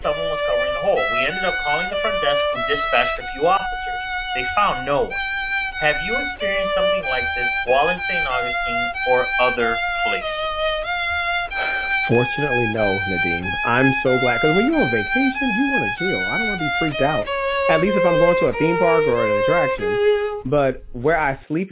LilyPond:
\new Staff \with { instrumentName = "violin" } { \time 4/4 \tempo 4 = 94 d''4. e''8 fis''4 d''4 | e''4 fis''2. | g''4 fis''4 d''4 g''4 | gis''8 g''8 f''4 g''4 f''4 |
dis''4 f''4 g''4 gis''4 | g''4 gis''4 f''4 g''4 | gis''4 fis''4 f''8 dis''8 cis''4 | c''4 ais'4 c''4 gis'4 | }